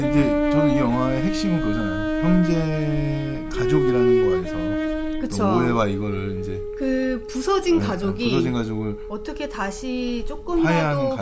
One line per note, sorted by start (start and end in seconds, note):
0.00 0.88 D4
0.90 3.54 D#4
3.54 4.42 F#4
4.43 5.30 D#4
5.30 10.59 G#4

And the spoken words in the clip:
이제 저도 이 영화의 핵심은 그거잖아요. 형제 가족이라는 거에서 그쵸. 오해와 이거를 이제 그 부서진 네, 가족이 부서진 가족을 어떻게 다시 조금이라도